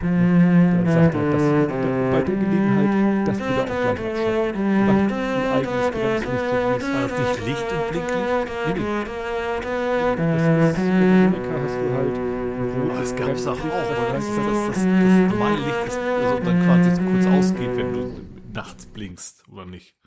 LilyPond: \new Staff \with { instrumentName = "cello" } { \time 4/4 \tempo 4 = 106 f4. e8 d4 c4 | g2 c'8 b8 a4 | g4 c'4 b8 a8 b4 | cis'8 b8 ais4 b4 ais8 gis8 |
ais4 b4 e4 fis4 | b,1 | ais4 gis4 fis4 gis8 ais8 | b4 f4 fis4 b,4 | }